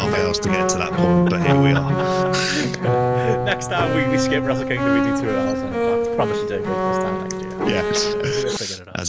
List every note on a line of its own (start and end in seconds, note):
0.03 0.47 G#3
0.47 0.94 F#3
0.95 1.43 F3
1.43 1.90 C#3
1.90 2.84 F#3
2.84 3.79 B2
3.82 4.76 C4
4.76 5.23 C#4
5.24 5.71 C4
5.71 6.18 A#3
6.18 6.65 G#3
6.65 7.60 F#3
7.63 8.57 G#3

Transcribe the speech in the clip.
half hours to get to that point, but here we are. next time we, we skip Wrestle Kingdom, we do two hours on Impact. Promise you, JP, this time next year. Yeah, it as